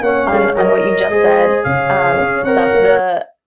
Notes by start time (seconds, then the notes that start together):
0.00 A#3 C#4 C#5 F#5
0.27 G#3 F5
0.54 F#3 A#4 D#5
1.09 G#3 G#4 C5
1.63 C#3 C#5 F5
2.18 C#4
2.44 C4 A#4 F#5
2.73 A#3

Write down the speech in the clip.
on on what you just said um, Christoph, the